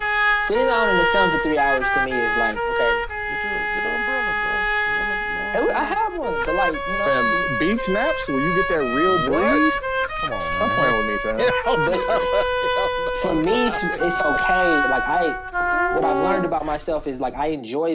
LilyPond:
\new Staff \with { instrumentName = "oboe" } { \time 4/4 \tempo 4 = 116 gis'4 ais'2 gis'8 g'8 | gis'4 ais'4 gis'2~ | gis'1 | ais'8 c''8 cis''2 c''4 |
cis''4 dis''4 cis''4 c''8 dis''8 | cis''2 b'8 ais'8 b'4~ | b'2 a'8 gis'8 fis'4~ | fis'2 f'4 cis'4 | }